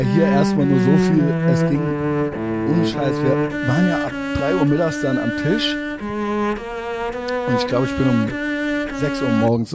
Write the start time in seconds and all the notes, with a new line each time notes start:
0.01 G3
0.60 F#3
1.17 E3
1.73 D3
2.35 A2
2.93 D3
3.51 D4
4.09 C#4
4.67 D4
5.99 G#3
6.56 A#3
7.13 B3
7.69 C#4
8.30 D4
8.90 C#4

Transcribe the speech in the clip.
hier erstmal nur so viel, es ging ohne Scheiß, wir waren ja ab drei Uhr mittags dann am Tisch und ich glaube, ich bin um sechs Uhr morgens